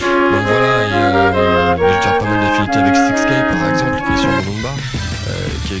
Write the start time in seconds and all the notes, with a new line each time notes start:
0.00 C#4 F4 G#4 C#5
0.42 C4 G#4 D#5
0.88 C#4 F4 F5
1.11 G4 A#4
1.31 C4 G#4 C5 D#5
1.55 F5
1.76 A#3 A#4 C#5 G5
2.21 G#3 D#4 C5 G#5
2.64 C#4 G#4 F5
3.09 D#4 D#5
3.58 C4 G#5
3.99 C#4 E4 C#5
4.21 C5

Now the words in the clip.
donc voilà et je garde pas mal d'affinités avec 6K par exemple euh, qui, est,